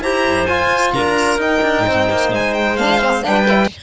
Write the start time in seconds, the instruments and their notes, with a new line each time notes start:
0.00 cello E4, trombone G4, clarinet C5, violin A#5
0.46 trombone F4, cello F4, violin G#5
0.93 cello D4, clarinet A#4, violin A#5
1.37 cello D#4, trombone D#4, violin G5
1.62 cello D4
1.86 cello C4, clarinet C5
2.09 cello A#3
2.31 cello G#3, violin G#5
2.54 violin G5
2.76 trombone D4, violin F5
3.01 trombone C4
3.22 cello G3, trombone D4, clarinet B4, violin G5
3.48 trombone E4